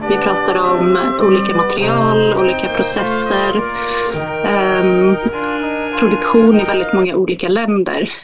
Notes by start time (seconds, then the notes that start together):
0.00 B3 D4 G4 D5
0.60 C4 E5
0.91 C4
1.20 G3 D5
1.50 B3
1.77 C3 D#4 C5
2.36 C4 C5 G5
2.66 A#3
2.96 A3 F4 F5
3.25 D#5
3.53 A#3 A#4 D5
4.13 D#3 D#4 G5
4.72 D#4
5.32 D4 F4 G#5
5.61 D#4
5.92 F4
6.49 D#4 G5
6.79 F5